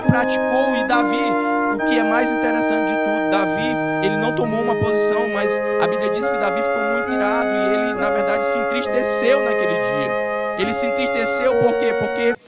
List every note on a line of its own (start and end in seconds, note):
0.00 0.89 C4
0.00 0.88 D#4
0.00 0.91 C5
0.00 0.91 G#5
0.89 1.77 D4
0.89 1.77 F4
0.89 4.43 A#4
0.89 1.78 F5
1.77 5.30 D#4
1.77 3.55 D#4
1.77 4.42 G5
3.55 4.44 D#3
4.42 6.19 G#3
4.42 5.31 G#4
4.42 6.19 D#5
5.32 11.48 G#4
5.32 6.19 C5
6.19 7.06 C#4
6.19 7.07 C#5
6.19 7.06 F5
7.06 7.94 C4
7.06 7.95 D#5
7.06 7.94 F#5
7.95 8.85 C#4
7.95 8.83 C#5
7.95 8.85 F5
8.83 10.62 G#3
8.83 10.59 C5
8.83 10.60 D#5
10.60 11.49 C#4
10.60 12.35 C#5
10.60 11.48 F5
11.48 12.35 A#3
11.48 12.35 A#4
11.48 12.35 F#5